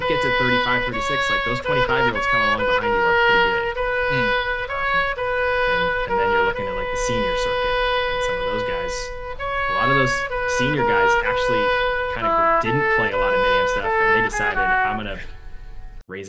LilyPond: \new Staff \with { instrumentName = "oboe" } { \time 4/4 \tempo 4 = 128 b'2 cis''4. b'8 | ais'8 cis''4 b'8 ais'2 | b'2 cis''4 b'4~ | b'4 ais'4 b'2~ |
b'1 | cis''2 b'4 ais'4 | b'2 e'4 a'4 | b'4. a'4 gis'8 fis'4 | }